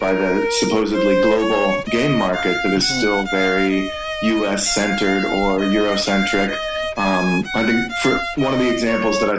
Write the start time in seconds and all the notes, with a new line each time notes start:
0.00 A#4
0.92 C5
1.38 C#5
1.85 D#5
2.33 F5
2.81 F#5
3.25 F5
3.69 D#5
4.65 F5
5.58 D#5
6.05 F5
6.48 D#5
6.96 G#5
7.44 F#5
7.89 F5
8.38 D#5
8.87 C#5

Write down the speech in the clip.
by the supposedly global game market that is mm-hmm. still very U.S. centered or Eurocentric. Um, I think for one of the examples that I